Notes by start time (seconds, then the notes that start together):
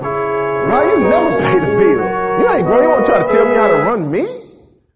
0.00 C#3 E4 G#4 C#5
0.65 C#4
1.01 B3 D#4
1.29 A#3 C#4 F#4
1.64 G#3 G#4
1.96 F#3 F#4 A#4
2.62 B3 B4 D#5
2.95 A#3
3.27 G#3 G#4 E5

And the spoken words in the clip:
Right? You never paid a bill. You ain't grown. You want to try to tell me how to run me?